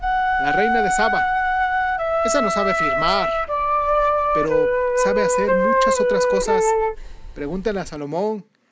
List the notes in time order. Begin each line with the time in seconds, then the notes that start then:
0.00 F#5
1.98 E5
3.48 D5
4.49 B4
5.47 C5
5.95 B4
6.46 A4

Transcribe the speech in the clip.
La reina de Saba. Esa no sabe firmar, pero sabe hacer muchas otras cosas. Pregúntale a Salomón,